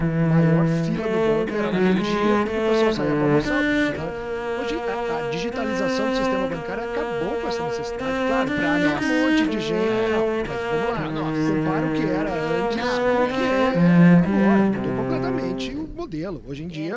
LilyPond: \new Staff \with { instrumentName = "cello" } { \time 4/4 \tempo 4 = 122 e2 a4 gis8 fis8 | gis4 a4 d4 d'4 | ais2.~ ais16 c'8.~ | c'4~ c'16 ais2~ ais8.~ |
ais16 c'4 d'4 dis'4 a8.~ | a4~ a16 ais4 dis4.~ dis16~ | dis4 ais4 b4 c'4 | f4 g4 c2 | }